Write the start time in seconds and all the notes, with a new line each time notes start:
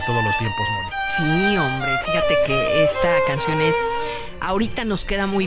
0.00 A5
0.43 A#5
0.91 G5
1.80 F5
2.05 D#5
2.22 D5
2.48 D#5
2.67 D5
2.94 C5
3.36 A#4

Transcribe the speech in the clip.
todos los tiempos, Moni. Sí, hombre, fíjate que esta canción es ahorita nos queda muy